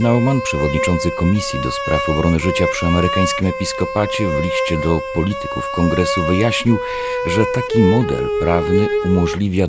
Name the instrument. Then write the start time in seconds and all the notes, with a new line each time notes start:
violin
0.00 C5
1.35 C#5
2.40 C5
2.73 C#5
3.43 C5
5.29 C#5
6.67 B4
7.69 A4
8.00 G#4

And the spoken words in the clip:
Naumann, przewodniczący Komisji do Spraw Obrony Życia przy amerykańskim episkopacie, w liście do polityków kongresu wyjaśnił, że taki model prawny umożliwia